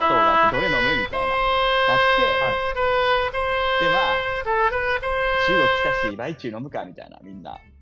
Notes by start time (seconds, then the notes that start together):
0.00 E4
0.52 B4
1.12 C5
2.75 B4
3.33 C5
4.45 A4
4.71 B4
5.02 C5